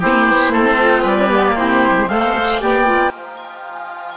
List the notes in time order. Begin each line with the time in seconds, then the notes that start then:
0.00 C4 E4 G4 C5
0.27 B3
0.51 A3 A4
0.79 F4
1.02 G3 B4 D5
1.29 G4
1.56 C3 E4 G4 C5
2.08 A3 A4 C5 F5
2.60 B3 G4 D5 G5
2.85 F4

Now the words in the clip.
been so near the light without you.